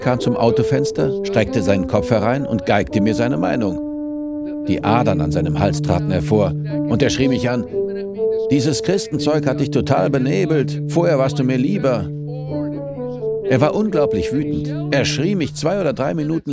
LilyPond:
\new Staff \with { instrumentName = "tuba" } { \time 4/4 \tempo 4 = 125 c'8 b8 a4 g4 c'4 | b4 cis'4 d'2~ | d'2 d2~ | d2 d'4 b4 |
g4 a2 d4~ | d1~ | d2 d'8 cis'8 b8 a8 | g4 a4 d2 | }